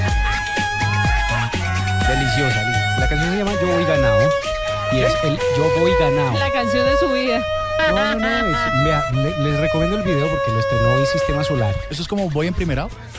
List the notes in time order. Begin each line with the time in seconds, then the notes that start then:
0.00 G#5
1.61 F#5
3.51 C#5
4.42 D#5
5.37 B4
6.32 C#5
7.26 D#5
8.18 E5
9.13 D#5
10.05 C#5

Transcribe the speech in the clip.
Deliciosa, li- la canción se llama Yo voy ganado. Y es el Yo voy ganado. La canción de su vida. No, no, no. es- vea, le- les recomiendo el video porque lo estrenó hoy Sistema Solar. Eso es como voy en primerado.